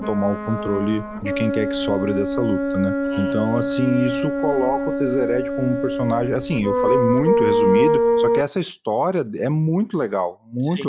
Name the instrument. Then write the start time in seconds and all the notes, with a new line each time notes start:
bassoon
0.00 G#3
1.22 C#4
6.61 B3
7.23 A#3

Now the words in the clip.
tomar o controle de quem quer que sobre dessa luta, né? Hum. Então, assim, isso coloca o Tezeret como um personagem, assim, eu falei muito resumido, só que essa história é muito legal, muito Sim.